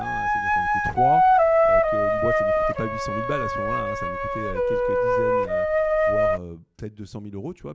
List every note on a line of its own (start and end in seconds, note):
0.00 0.91 G#5
0.94 1.38 F#5
1.38 1.83 E5
1.83 2.74 D#5
2.74 4.55 C#5
4.55 5.45 B4
5.46 6.37 D#5